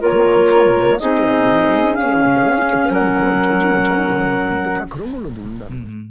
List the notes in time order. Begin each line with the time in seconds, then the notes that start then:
0.00 A#3 F4 A#4 C#5
0.99 C4 D#4 G#4 D#5
1.94 C#4 F5
2.89 F#3 A#4 F#5